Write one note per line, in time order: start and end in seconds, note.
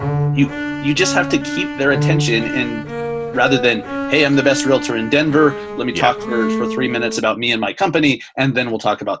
0.00 0.48 D3
0.49 0.97 D4
0.98 1.41 C#4
1.41 1.89 D4
1.92 2.38 D3
2.38 2.86 D4
2.86 3.34 A#3
3.36 3.84 B3
3.85 4.32 C#4
4.32 5.28 D4
5.28 6.22 G#3
6.22 7.18 A3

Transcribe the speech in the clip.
You you just have to keep their attention and rather than hey i'm the best realtor in denver. Let me yeah. talk for for three minutes about me and my company and then we'll talk about